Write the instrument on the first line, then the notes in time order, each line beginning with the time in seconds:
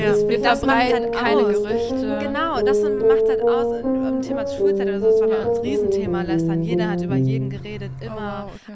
tuba
0.00 G#3
0.40 C#4
0.63 C4
0.86 A#3
1.25 G#3
1.70 A#3
1.89 C4
2.08 C#4
2.56 G#3
3.00 A3
3.39 A#3
3.83 C4
4.28 C#4
4.58 G3
5.00 A3
5.43 A#3
5.65 G#3
5.83 G3
6.05 F3
6.26 E3
6.69 F3
7.09 C3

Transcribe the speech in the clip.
Ja. Das, Wir das verbreiten halt keine aus. Gerüchte. Genau, das macht halt aus. Im Thema Schulzeit oder so, das war bei Ja. uns Riesenthema lästern. Jeder hat über jeden geredet, immer. Oh, wow, okay.